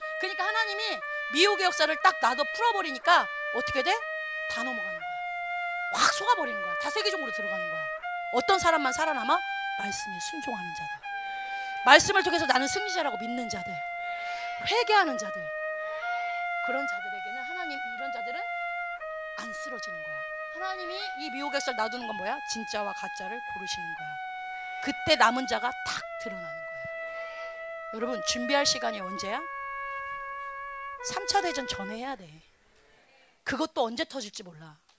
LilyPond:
\new Staff \with { instrumentName = "trumpet" } { \time 4/4 \tempo 4 = 60 dis''4 d''4 dis''4 d''4 | dis''4 f''4 d''4 dis''4 | f''4 g''4 gis''4 g''4 | gis''8 fis''8 f''2 dis''4 |
f''4 fis''4 f''4 dis''4~ | dis''4 fis''4 gis''2 | fis''2 e''2 | dis''4 cis''2 b'4 | }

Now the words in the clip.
그러니까 하나님이 미혹의 역사를 딱 놔둬 풀어버리니까 어떻게 돼? 다 넘어가는 거야. 확 속아버리는 거야. 다 세계적으로 들어가는 거야. 어떤 사람만 살아남아? 말씀에 순종하는 자들. 말씀을 통해서 나는 승리자라고 믿는 자들, 회개하는 자들, 그런 자들에게는 하나님 이런 자들은 안 쓰러지는 거야. 하나님이 이 미혹의 살 놔두는 건 뭐야? 진짜와 가짜를 고르시는 거야. 그때 남은 자가 탁 드러나는 거야. 여러분 준비할 시간이 언제야? 3차 대전 전에 해야 돼. 그것도 언제 터질지 몰라.